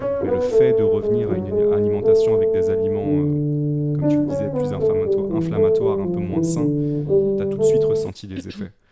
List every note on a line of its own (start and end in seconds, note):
0.00 0.25 C#4
0.27 0.50 B3
0.50 1.01 A3
1.01 1.26 G#3
1.28 1.50 F#3
1.50 2.00 G#3
2.02 3.03 A3
3.03 4.01 D3
4.01 4.27 D4
4.28 4.53 C#4
4.53 4.78 B3
4.80 5.05 A3
5.05 5.29 G3
5.29 5.54 E3
5.55 5.80 A3
5.80 6.03 G3
6.03 6.28 F3
6.32 6.55 E3
6.55 7.06 D3
7.08 7.58 G3
7.58 8.07 A3